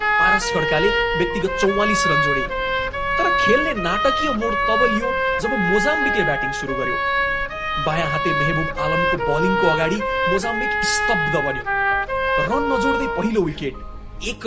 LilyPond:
\new Staff \with { instrumentName = "oboe" } { \time 4/4 \tempo 4 = 144 gis'4 ais'2~ ais'8 c''8 | cis''2 c''4 cis''4~ | cis''4 dis''4. cis''4. | c''4 gis'2. |
cis''2 dis''4 cis''4~ | cis''4 c''4 ais'2 | c''4 gis'2. | g'4 c''4 ais'2 | }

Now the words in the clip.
पारस खड्काले व्यक्तिगत चौवालिस रन जोडे। तर खेलले नाटकीय मोड तब लियो जब मोजाम्बिकले ब्याटिङ शुरू गर्यो। बायाँ हाते मेहबुब आलमको बलिङको अगाडि मोजाम्बिक स्तब्ध बन्यो। रन नजोड्दै पहिलो विकेट एक